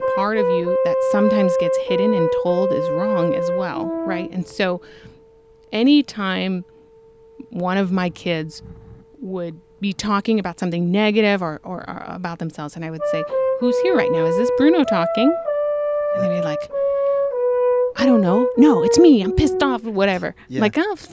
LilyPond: \new Staff \with { instrumentName = "horn" } { \time 4/4 \tempo 4 = 97 c''8 b'8 c''2 b'4 | c''2 e'4 a'4~ | a'1~ | a'1~ |
a'1~ | a'4 d''8 c''8 b'2 | e''4 d''2 cis''4 | b'4 cis''8 b'8 ais'4 fis'4 | }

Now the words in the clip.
part of you that sometimes gets hidden and told is wrong as well, right? And so anytime one of my kids would be talking about something negative or, or, or about themselves, and I would say, Who's here right now? Is this Bruno talking? And they'd be like, I don't know. No, it's me. I'm pissed off or whatever. Yeah. Like, oh,